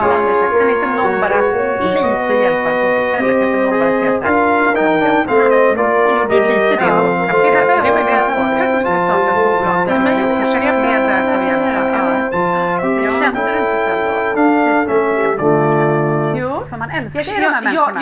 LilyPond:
<<
  \new Staff \with { instrumentName = "trumpet" } { \time 4/4 \tempo 4 = 117 cis''1 | dis''1~ | dis''16 f''4 g''4 f''8 dis''8 d''8.~ | d''16 dis''4 f''2 g''8.~ |
g''4~ g''16 a''2 g''8.~ | g''1 | a''4 e''4 g''2 | f''4 e''4 d''2 | }
  \new Staff \with { instrumentName = "horn" } { \time 4/4 gis'4 ais'4. b'8 cis''4~ | cis''16 b'2 c''4.~ c''16~ | c''16 ais'2 c''4 ais'8.~ | ais'4~ ais'16 a'8. ais'16 c''4 d''8.~ |
d''16 c''2.~ c''8.~ | c''1~ | c''2 a'2~ | a'4. g'8 f'2 | }
  \new Staff \with { instrumentName = "trombone" } { \time 4/4 f'2 fis'2~ | fis'2~ fis'16 g'4 gis'8.~ | gis'16 f'4 dis'8 d'8 c'4 f'8.~ | f'16 g'4 c'4 f'4.~ f'16~ |
f'16 e'4 f'2 e'8.~ | e'1 | f'4 g'4 e'2 | d'4 cis'4 a2 | }
  \new Staff \with { instrumentName = "tuba" } { \time 4/4 cis'4 ais4 fis8 gis8 ais8 fis8 | b2~ b16 c'4.~ c'16~ | c'16 d'4 dis'4 a4 ais8.~ | ais16 g4 f4 a4 ais8.~ |
ais16 c'4 f8 g8 a8 f8 c'8.~ | c'1 | f4 c'4 cis'2 | d'4 a4 d2 | }
>>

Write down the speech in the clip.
ibland är så här, kan inte någon bara lite hjälpa en funkisförälder? Kan inte någon bara säga så här, men då kan vi göra så här. Hon gjorde ju lite det då kan man Vet säga. du, det var ju funderat på. fantastiskt. Tänk om vi ska starta ett bolag där Ja, vi blir vet, vi projektledare det för att hjälpa. Jag Ja. vet. Men Ja. kände du inte sen då att du typ ville skicka blommor till henne eller någonting? Jo. För man älskar Jag, ju de här jag, människorna.